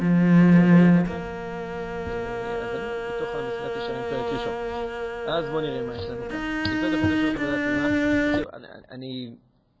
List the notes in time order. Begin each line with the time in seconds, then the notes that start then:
0.00 F3
1.06 A#3
6.30 D#4
7.37 D4